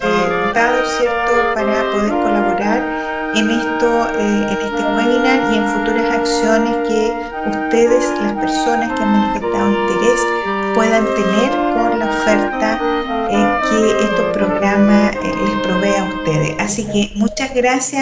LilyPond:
<<
  \new Staff \with { instrumentName = "flute" } { \time 4/4 \tempo 4 = 115 f''4 g''4 f''4 dis''4 | f''4 g''2.~ | g''4 f''2.~ | f''2 g''4 gis''4 |
g''4 a''4 ais''2~ | ais''4 dis''4 f''4 g''4~ | g''4 f''4 dis''4 d''4~ | d''4 c''2. | }
  \new Staff \with { instrumentName = "oboe" } { \time 4/4 c''8 d''8 dis''4 d''4 c''4 | ais'1~ | ais'1~ | ais'1~ |
ais'4 c''4 d''2~ | d''4 c''4. ais'4. | dis''4. d''4 c''4 b'16 a'16 | b'4 c''2. | }
  \new Staff \with { instrumentName = "clarinet" } { \time 4/4 gis'4 ais'4. gis'8 g'4 | f'4 dis'2.~ | dis'4 d'2.~ | d'2 dis'4 f'4 |
dis'2 f'2 | g'2 f'4 dis'8 f'8 | dis'8 d'8 c'8 d'8 dis'8 g'8 gis'8 d'8 | g'8 f'8 dis'2. | }
  \new Staff \with { instrumentName = "bassoon" } { \time 4/4 f4 dis'4 ais4 c'4 | d'4 dis'2 dis4~ | dis4 ais2.~ | ais2 dis'4 d'4 |
dis'4 c'4 ais2 | g4 c'4 d'4 dis'8 d'8 | c'8 ais8 a8 b8 c'4 f4 | g4 gis2. | }
>>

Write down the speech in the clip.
eh, dados, ¿cierto?, para poder colaborar en, esto, eh, en este webinar y en futuras acciones que ustedes, las personas que han manifestado interés, puedan tener con la oferta que estos programas les provee a ustedes. Así que muchas gracias